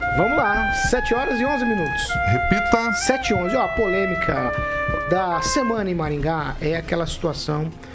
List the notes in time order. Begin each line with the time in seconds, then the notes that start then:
0.00 F5
0.44 G5
0.93 G#5
2.08 F5
3.00 G5
3.23 F5
3.44 E5
4.35 D5
5.31 C5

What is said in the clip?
Vamos lá, 7 horas e 11 minutos. Repita. 7 e 11. Ó, a polêmica da semana em Maringá é aquela situação